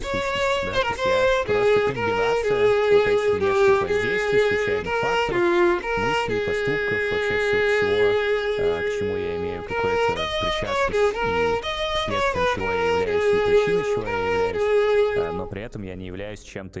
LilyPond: \new Staff \with { instrumentName = "violin" } { \time 4/4 \tempo 4 = 124 cis''4. c''16 ais'16 c''4 gis'4 | ais'4 gis'2 g'4 | gis'2 ais'4 f'4 | ais'4 gis'2.~ |
gis'1 | ais'4 dis''4 cis''8 gis'8 ais'4 | dis''4 cis''8 b'8 ais'4 gis'4~ | gis'4 ais'4 gis'2 | }